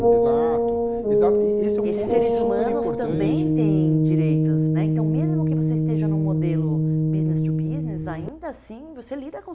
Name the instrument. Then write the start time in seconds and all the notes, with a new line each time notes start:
tuba
0.00 A#3
1.03 G#3
2.08 A#3
3.09 D#3